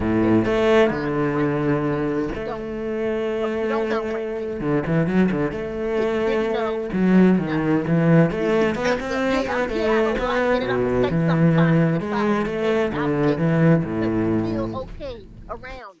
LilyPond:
\new Staff \with { instrumentName = "cello" } { \time 4/4 \tempo 4 = 130 a,4 a4 d2~ | d4 a2.~ | a2 d8 e8 fis8 d8 | a2. fis4 |
dis4 e4 a4 b8 c'8~ | c'8 b8 a4 b4 b,4 | e2 gis4 a4 | d4 e4 a,2 | }